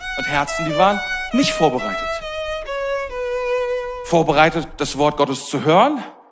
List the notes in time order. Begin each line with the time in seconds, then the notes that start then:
0.00 F#5
0.47 E5
0.68 D5
0.88 F#5
1.30 D#5
1.78 E5
2.20 D#5
2.66 C#5
3.09 B4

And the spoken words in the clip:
und Herzen, die waren nicht vorbereitet vorbereitet, das Wort Gottes zu hören